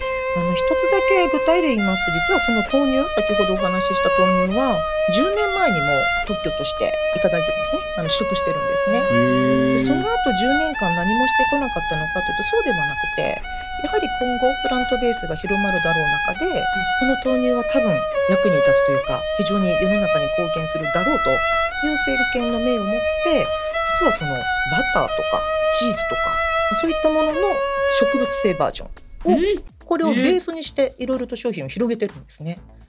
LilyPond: \new Staff \with { instrumentName = "violin" } { \time 4/4 \tempo 4 = 67 c''2 f''4 dis''4 | cis''4 dis''4 f''4 dis''4~ | dis''4 cis''2 fis''4 | a''4 gis''2 fis''4~ |
fis''4~ fis''16 gis''4 fis''4 dis''8.~ | dis''16 cis''4 dis''2 e''8.~ | e''16 fis''8. dis''4. e''8 fis''4 | dis''4 e''4 dis''8 cis''4. | }